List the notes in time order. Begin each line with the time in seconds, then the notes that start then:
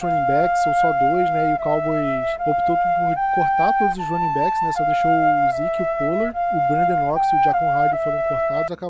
0.00 F5
1.58 E5
2.38 F5
3.15 G5
3.97 A5
4.75 F5
5.52 E5
6.33 F5
7.14 G5
7.53 F5
7.92 E5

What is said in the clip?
running backs ou só dois, né? E o Cowboys optou por cortar todos os running backs, né? Só deixou o Zeke, o Pollard, o Brandon Knox e o Jacon Hardy foram cortados.